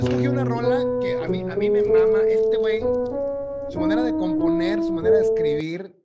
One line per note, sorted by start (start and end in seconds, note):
0.00 0.59 B2
0.62 1.25 B3
1.27 1.55 F#3
1.55 1.86 G#3
1.87 2.81 A3
2.81 3.11 B3
3.11 3.73 C#4
3.76 4.38 D#4
4.39 5.01 E4
5.01 5.61 A3